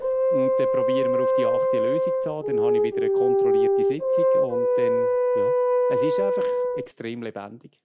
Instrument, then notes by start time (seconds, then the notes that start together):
horn
0.00 C5
2.40 G#4
2.91 G4
3.99 C5
4.49 B4